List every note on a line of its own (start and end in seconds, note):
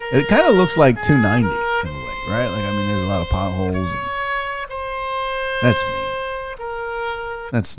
0.00 0.92 A#4
0.95 1.41 G#4
1.41 1.85 A#4
1.85 3.72 C5
3.73 4.67 C#5
4.69 6.56 C5
6.58 7.52 A#4